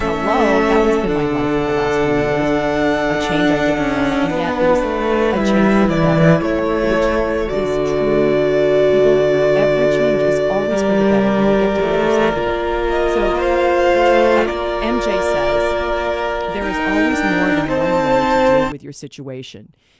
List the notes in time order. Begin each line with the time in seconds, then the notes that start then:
0.00 A3 C#4 A4 E5
1.05 D3 D4 F#5
3.23 D4
3.77 C#4
4.29 B3 B4
4.82 A3
5.35 G3 E4 E5
5.88 E3 D5
6.40 A3 A4 C#5
7.48 D3 F#4 D5
10.69 G3 G4 A#4
11.80 A3
12.32 A#3 F4
12.89 D#5
13.37 C5 F5
13.94 A3
14.45 A#3 A#4 D5
16.60 D#4 G5
17.12 D4
17.66 C4 C5 A5